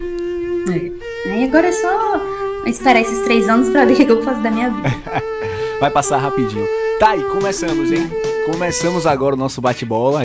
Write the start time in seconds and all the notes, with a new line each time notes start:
0.00 F4
1.01 A#4
1.49 A4
2.00 G4
2.80 F#4
3.03 G4
3.53 F#4
4.01 D4
5.05 A4
6.03 G4
6.54 A4
7.03 G4
7.58 E4
8.10 A4
8.59 B4